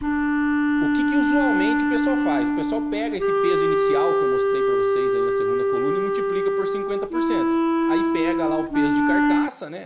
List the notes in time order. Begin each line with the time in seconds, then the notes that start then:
0.01 D4
3.18 G4
7.10 E4
8.69 D4